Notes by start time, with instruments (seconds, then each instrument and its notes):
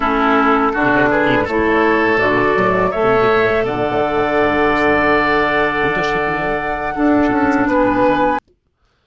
0.00 bassoon A3, clarinet C#4, oboe E4, flute A4
0.73 bassoon D3, clarinet D4, oboe F#4
1.10 oboe G#4, flute B4
1.44 bassoon A3, clarinet E4, oboe A4, flute C#5
2.17 bassoon D3, clarinet F#4, flute D5
2.56 bassoon F#3
2.90 bassoon A3, clarinet A4, oboe C#5, flute E5
3.65 bassoon D3, oboe D5, flute F#5
6.95 clarinet D4, bassoon D4, oboe A4
7.31 bassoon C#4
7.66 bassoon B3, oboe B4, flute G#5